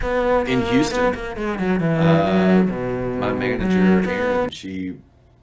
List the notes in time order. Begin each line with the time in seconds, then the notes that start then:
0.02 B3
0.46 A#3
0.91 B3
1.14 A#3
1.36 G#3
1.58 F#3
1.80 E3
2.24 F#3
2.69 B2
3.59 F#3
4.05 B3